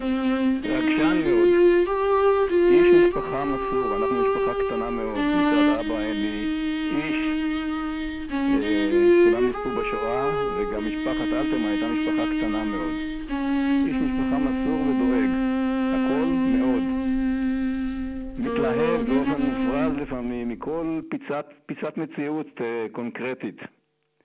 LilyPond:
\new Staff \with { instrumentName = "viola" } { \time 4/4 \tempo 4 = 96 c'4 dis'4 f'4 g'4 | f'4 g'2.~ | g'16 d'4 dis'2~ dis'8.~ | dis'4~ dis'16 cis'8 dis'8 f'8. fis'16 gis'8.~ |
gis'4~ gis'16 dis'2~ dis'8.~ | dis'4~ dis'16 cis'4 c'4.~ c'16~ | c'1~ | c'4. ais4 c'16 cis'16 c'4 | }